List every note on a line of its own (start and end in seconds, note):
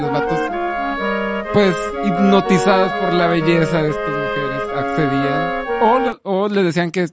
0.00 0.48 A#3
0.00 0.25 C#4
0.00 0.26 A#4
0.00 0.47 F#5
0.26 0.49 D#4
0.26 0.50 C5
0.47 0.96 G#3
0.47 0.73 F4
0.47 1.44 C#5
0.47 0.95 F5
0.76 0.97 C#4
0.96 1.45 G3
0.96 1.45 A#4
0.96 1.92 D#5
1.44 1.91 G#3
1.44 2.41 G#4
1.44 1.92 C5
1.91 2.14 C#4
1.91 3.84 C#5
1.91 2.41 F5
2.14 2.38 C4
2.41 2.88 A#3
2.41 2.89 F#4
2.41 2.88 F#5
2.88 3.36 G#3
2.88 3.36 G#4
2.88 3.36 F5
3.36 3.87 F#3
3.36 3.84 A#4
3.36 4.66 D#5
3.85 4.70 G#3
3.85 5.65 G#4
3.85 4.67 C5
4.66 5.18 C#4
4.66 6.11 C#5
4.66 5.62 F5
5.19 5.66 C4
5.64 6.12 A#3
5.64 6.12 A#4
5.64 6.12 G5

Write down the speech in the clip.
los vatos, pues hipnotizados por la belleza de estas mujeres, accedían o, lo- o les decían que